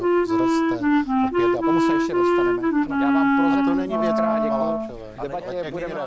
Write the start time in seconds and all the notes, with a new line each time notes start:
0.00 F4
0.25 E4
0.78 D4
1.04 C4
1.30 F4
1.58 E4
2.09 F4
2.59 E4
2.71 D4
2.87 C#4
3.87 A3